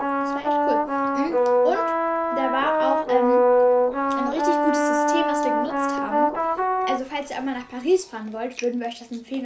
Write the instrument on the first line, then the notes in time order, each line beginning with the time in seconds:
trombone
0.00 C#4
0.43 D4
0.86 C#4
1.32 B3
1.74 E4
2.64 D#4
3.06 B3
3.92 C#4
4.37 D4
5.69 C#4
6.10 D4
6.35 E4
6.57 F#4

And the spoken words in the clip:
das war echt cool. Mhm. Und da war auch ähm, ein richtig gutes System, was wir genutzt haben. Also falls ihr einmal nach Paris fahren wollt, würden wir euch das empfehlen.